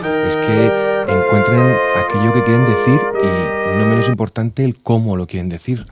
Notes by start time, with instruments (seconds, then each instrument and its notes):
0.00 tuba D#3, trombone A#4, horn D#5, trumpet G5
0.55 tuba G3, horn D5
1.05 tuba A3, trombone F4, horn C5, trumpet F5
1.57 trumpet D#5
2.08 tuba A#3, horn A#4, trumpet D5
2.60 tuba G#3
3.12 tuba G3, trombone G4, trumpet D#5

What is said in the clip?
es que encuentren aquello que quieren decir y no menos importante el cómo lo quieren decir.